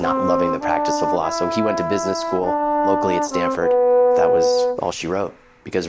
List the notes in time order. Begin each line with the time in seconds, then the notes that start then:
0.00 C4
0.59 D4
1.22 E4
2.43 D4
3.29 C4
3.57 B3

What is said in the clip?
not loving the practice of law. So he went to business school locally at Stanford. That was all she wrote because